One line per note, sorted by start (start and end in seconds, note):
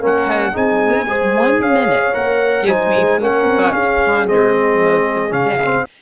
0.00 0.53 A#3
0.00 0.52 C#4
0.00 0.52 A#4
0.00 0.56 F#5
0.52 1.05 C4
0.52 1.06 D#4
0.52 1.05 G#4
0.52 1.62 G#5
1.05 1.59 G#3
1.05 2.13 G#4
1.05 1.61 C5
1.59 2.12 C#4
1.59 2.67 C#5
1.59 2.14 F5
2.13 2.65 A#3
2.13 2.66 A#4
2.13 2.66 F#5
2.65 2.92 F#3
2.65 3.20 D#4
2.65 3.19 C5
2.65 3.19 G#5
2.95 3.22 G#3
3.19 3.46 A#3
3.19 4.26 C#4
3.19 3.72 A#4
3.19 3.73 F#5
3.46 3.72 C4
3.72 4.26 C#4
3.72 5.85 G#4
3.72 4.26 F5
4.26 5.32 G#3
4.26 5.29 C4
4.26 5.32 D#5
5.29 5.85 C#3
5.29 5.56 C#4
5.29 5.85 F5
5.63 5.86 C4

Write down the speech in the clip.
because this one minute gives me food for thought to ponder most of the day.